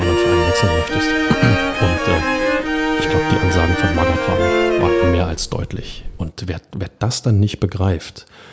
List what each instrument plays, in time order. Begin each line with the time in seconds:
0.00 cello A#3, viola F4, violin D5 A#5
0.44 viola A#4
0.89 cello D#4, violin D#5 G5
1.31 cello C#4
1.73 cello C4, viola D#4, violin G#5
1.97 cello A#3, violin C#5
2.19 cello C4, violin C5
2.44 cello D4
2.62 cello D#4, violin A#4 G5
3.06 cello D#3
3.51 cello D#4
3.73 cello D4
3.94 cello C4, violin C5
4.15 cello A#3
4.36 cello A3, viola F4, violin F5
4.70 violin D#5
4.80 cello A#3, violin A#4 C#5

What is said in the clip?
anderen Verein wechseln möchtest. Und äh, ich glaube, die Ansagen von Magath waren, waren mehr als deutlich. Und wer, wer das dann nicht begreift